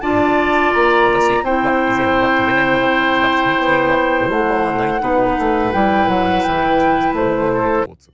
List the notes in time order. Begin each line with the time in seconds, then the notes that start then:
0.00 D4 F4 D5 A5
0.73 A#3 A#5
1.42 C4 E4 C5 G5
3.58 B3
4.29 A3 F#5
5.00 B3 D#4 B4
5.38 A3
5.72 G3 E4 G5
6.07 F#3 F#5
6.42 E3 G5
7.12 A3 C5
7.53 A4